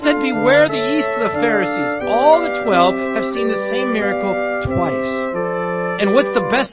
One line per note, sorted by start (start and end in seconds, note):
0.00 0.33 D4
0.00 0.30 F4
0.00 0.34 A4
0.00 0.68 F5
0.30 0.66 D3
0.30 0.64 D4
0.30 0.68 B4
0.66 1.33 A3
0.66 1.99 A4
0.66 1.32 C#5
0.66 1.35 E5
1.32 1.99 D4
1.32 2.98 D5
1.32 2.00 F5
1.99 2.67 B3
1.99 5.32 G4
1.99 2.32 G5
2.32 2.65 F5
2.65 3.33 C4
2.65 3.32 E5
2.98 3.32 C5
3.33 3.97 G3
3.33 4.00 B4
3.33 4.01 D5
3.97 4.64 B3
3.97 4.67 D5
3.97 4.67 F5
4.66 5.32 C4
4.66 6.00 C5
4.66 5.34 E5
5.32 5.98 F3
5.32 5.99 A4
5.32 6.66 D5
5.98 6.65 G3
5.98 6.33 G4
5.98 6.66 B4
6.33 6.66 F4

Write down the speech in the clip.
said, Beware the yeast of the Pharisees. All the twelve have seen the same miracle twice. And what's the best